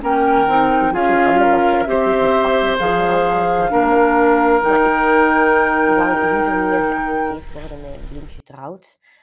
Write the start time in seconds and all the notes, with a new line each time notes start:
0.00 A#3 C#4 A#4 G5
0.47 C4 D#4
0.92 C#4 F4 G#4 F5
1.41 A#4
1.83 C4 G4 C5 E5
2.78 F3 G#4 F5
3.69 A#3 D4 A#4
4.60 D#3 D#4 G5